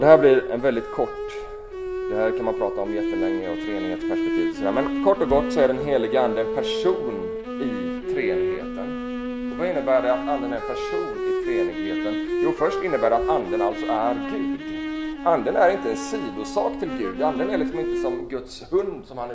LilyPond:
\new Staff \with { instrumentName = "viola" } { \time 4/4 \tempo 4 = 105 fis'4 gis'2 fis'4~ | fis'4 e'4 dis'4 e'4 | cis'4 b4 a2~ | a4 b4 fis4 b4~ |
b4 cis'4. gis'4 fis'8 | f'8 dis'4 f'8 g'8 gis'8 fis'8 f'8 | dis'8 cis'4 dis'4 cis'4.~ | cis'4. c'16 ais16 c'4 f'4 | }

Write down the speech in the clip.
det här blir en väldigt kort, det här kan man prata om jättelänge och treenighetsperspektivet och sådär, men kort och gott så är den helige Ande en person i treenigheten. Och vad innebär det att anden är en person i treenigheten? Jo, först innebär det att anden alltså är Gud. Anden är inte en sidosak till Gud. Anden är liksom inte som Guds hund som han är